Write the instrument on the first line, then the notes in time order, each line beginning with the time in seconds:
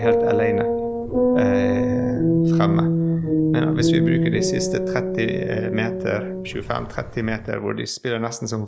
tuba
0.00 A#3
1.12 B3
2.15 E3
3.23 D#3
3.78 E3
4.34 F#3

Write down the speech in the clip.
helt alene eh, fremme. Men hvis vi bruker de siste 30 meter, 25-30 meter, hvor de spiller nesten som